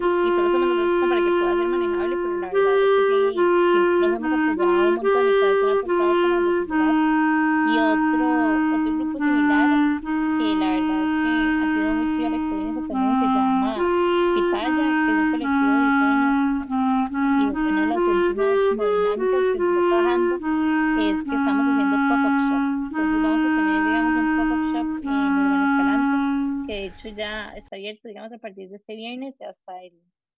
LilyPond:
\new Staff \with { instrumentName = "clarinet" } { \time 4/4 \tempo 4 = 72 f'2. g'4 | f'4 dis'8 f'8 g'4 f'4 | dis'2. d'4 | dis'2.~ dis'8 c'8~ |
c'8 f'4 dis'4 cis'4. | c'8 cis'8 dis'8 f'8 g'8 gis'8 fis'8 f'8~ | f'8 dis'4 cis'2 dis'8~ | dis'2 cis'2 | }